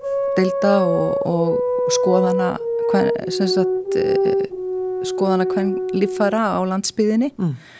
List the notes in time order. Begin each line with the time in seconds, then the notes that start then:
0.00 C#5
1.28 B4
2.56 A#4
3.21 F#4
3.84 G4
4.50 F#4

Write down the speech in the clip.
delta og, og skoðana sem sagt eh, skoðana hvern líffæra á landsbyðinni mm.